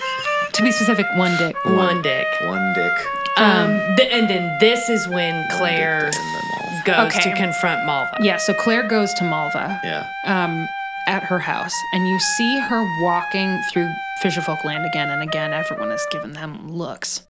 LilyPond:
\new Staff \with { instrumentName = "trumpet" } { \time 4/4 \tempo 4 = 118 c''8 d''8 dis''4 f''4 cis''4 | dis''4 f''4 cis''4 dis''4 | f''2 g''2 | ais''4 gis''8 g''8 f''2 |
dis''4. f''4. g''4~ | g''2~ g''8 gis''8 ais''4 | gis''4 ais''4 gis''4 g''4~ | g''4 f''4 dis''4 d''4 | }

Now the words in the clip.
to be specific, one dick. one dick. One dick. Um, th- and then this is when Claire One dick to end them all. goes Okay. to confront Malva. Yeah, so Claire goes to Malva Yeah. um, at her house, and you see her walking through Fisherfolk Land again and again. Everyone is giving them looks.